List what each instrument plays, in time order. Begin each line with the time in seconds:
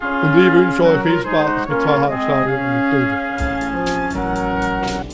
0.00 bassoon C#3, clarinet C#4, oboe F4, flute G#4
0.80 bassoon F#3, oboe F#4, flute A#4
1.05 clarinet F4, oboe A#4
1.23 bassoon G#3, clarinet D#4, oboe G#4, flute C5
1.45 oboe F#4
1.64 bassoon A#3, clarinet C#4, oboe F4, flute C#5
2.06 bassoon G#3, clarinet C4, oboe G#4, flute D#5
2.47 clarinet C#4, bassoon C#4, flute F5
3.30 bassoon C#3
3.72 bassoon F3, flute G#5
4.13 bassoon F#3, oboe A#4, flute F#5